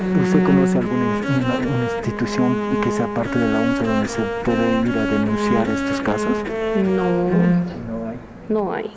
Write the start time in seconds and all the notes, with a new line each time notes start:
0.00 F#3
0.83 G#3
1.23 C#4
1.42 C4
1.63 A#3
2.03 G#3
3.25 C#4
3.85 C4
4.05 A#3
4.46 C4
4.86 C#4
5.26 G#3
5.65 C#4
6.04 G#3
6.48 A3
6.85 A#3
7.29 F3